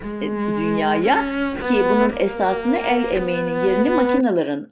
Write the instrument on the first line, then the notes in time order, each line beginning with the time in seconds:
cello
0.02 G#3
1.03 C#4
1.61 B3
2.10 A#3
3.17 B3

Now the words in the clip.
dünyaya ki bunun esasını el emeğinin yerini makinelerin